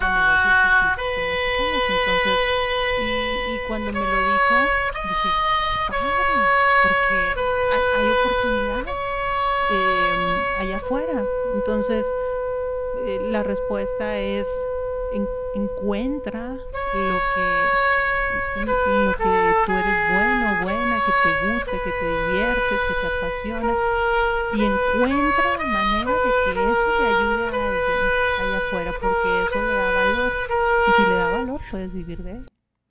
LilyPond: \new Staff \with { instrumentName = "oboe" } { \time 4/4 \tempo 4 = 61 fis'4 b'2. | cis''4 dis''4 cis''4. b'8~ | b'4 cis''2 b'4~ | b'1~ |
b'4 cis''2 b'8 a'8 | gis'4 cis''4 b'2 | ais'4 b'8 cis''8 dis''8 b'8 ais'4 | b'4. ais'8 b'4 ais'4 | }